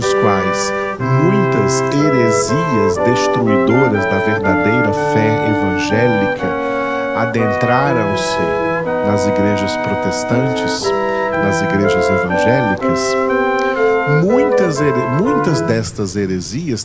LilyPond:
<<
  \new Staff \with { instrumentName = "trumpet" } { \time 4/4 \tempo 4 = 122 d''2 c''2 | e''4 c''4 d''4 e''8 f''8 | g''4 f''4 fis''2 | g''4 fis''2 dis''4 |
gis''2 fis''2~ | fis''2 ais''4 g''4 | f''4 g''4 e''4 g''4 | f''4 e''8 d''8 c''4 b'4 | }
  \new Staff \with { instrumentName = "horn" } { \time 4/4 b'2 g'2 | b'4 a'4 g'2 | a'1 | b'4 cis''2 b'4~ |
b'1~ | b'4 a'4 b'2 | c''4 d''4 g'2 | a'4 b'4 a'4. gis'8 | }
  \new Staff \with { instrumentName = "trombone" } { \time 4/4 g'2 e'2~ | e'2 d'4 c'8 d'8 | e'4 d'2.~ | d'4 cis'2 fis'4 |
e'2 dis'2~ | dis'2 e'2~ | e'4 d'4 c'2~ | c'4 b4 e'4 f'8 e'8 | }
  \new Staff \with { instrumentName = "tuba" } { \time 4/4 g2 c2 | gis4 a4 b4 c'4 | cis'4 d'4 d4 d'4 | b4 ais2 b4 |
e8 fis8 gis8 e8 b2~ | b4 c'4 g4 e4 | a4 b4 c'4 b4 | a4 gis4 a4 d8 e8 | }
>>